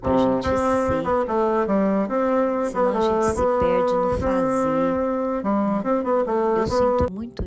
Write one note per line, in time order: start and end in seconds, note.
0.02 0.42 C3
0.42 1.04 C4
1.04 1.24 B3
1.27 1.67 A3
1.67 2.08 G3
2.08 2.70 C4
2.73 2.92 B3
2.92 3.34 A3
3.34 4.18 B3
4.20 5.43 C4
5.43 5.83 G3
5.83 6.03 C4
6.03 6.24 B3
6.26 6.67 A3
6.68 7.08 B3